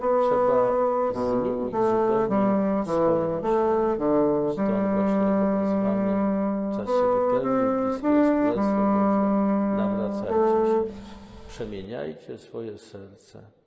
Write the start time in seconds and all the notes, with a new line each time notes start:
0.00 B3
1.12 B2
1.71 A3
2.28 G3
2.85 E3
3.42 A3
3.97 D3
4.56 G3
6.84 B3
7.42 C4
8.02 D4
8.55 G3
10.27 A3